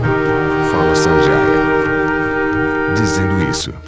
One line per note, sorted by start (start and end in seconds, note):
0.00 3.61 D#3
0.00 3.58 D#4
0.00 3.61 G4
0.00 3.60 A#4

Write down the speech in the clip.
Fala Sanjaya. Dizendo isso,